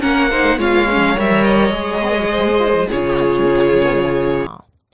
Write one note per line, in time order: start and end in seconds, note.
0.00 0.57 A#3
0.00 0.29 C#4
0.00 0.29 A#4
0.00 0.58 F#5
0.30 0.58 D#4
0.30 0.58 C5
0.57 1.15 G#3
0.57 0.87 F4
0.57 2.31 C#5
0.57 1.18 F5
0.90 1.16 C#4
1.16 1.70 G3
1.16 1.72 A#4
1.16 1.43 E5
1.43 2.88 D#5
1.70 2.85 G#3
1.70 2.87 G#4
2.31 2.88 C5
2.88 4.47 C#3
2.88 4.47 F4
2.88 4.47 G#4
2.88 4.47 C#5